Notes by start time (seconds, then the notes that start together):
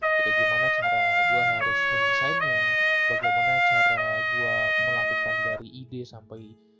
0.01 D#5
0.81 F5
1.60 C#5
2.40 D#5
3.22 F5
3.97 D#5